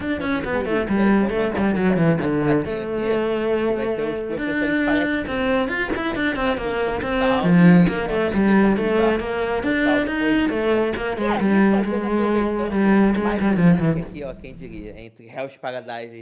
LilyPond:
\new Staff \with { instrumentName = "cello" } { \time 4/4 \tempo 4 = 137 d'8 cis'8 b8 a8 g4 a8 g8 | fis8 e8 d4 a2~ | a2 d'2 | c'4 f'8 e'8 d'8 c'8 ais4 |
c'4 f4 ais8 a8 g4 | a4 ais4 d'4 dis'4 | a4 ais8 gis8 g4 gis4~ | gis4 g4 gis8 g8 f8 e8 | }